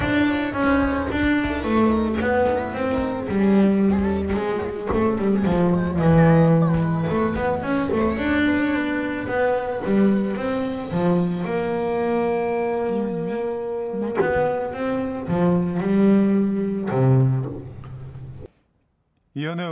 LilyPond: \new Staff \with { instrumentName = "double bass" } { \time 4/4 \tempo 4 = 110 d'4 cis'4 d'4 a4 | b4 c'4 g2 | gis4 a8 g8 f4 e4~ | e4 a8 b8 cis'8 a8 d'4~ |
d'4 b4 g4 c'4 | f4 ais2.~ | ais2 b4 c'4 | f4 g2 c4 | }